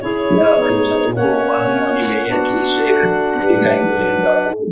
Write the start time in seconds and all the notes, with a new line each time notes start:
0.00 C#4 E4 G#4 C#5
0.56 B3 D#4
1.14 A#3 C#4 C#5 F#5
2.27 B3 D4 F#4
2.83 A3
3.40 G3 B4
3.97 F#3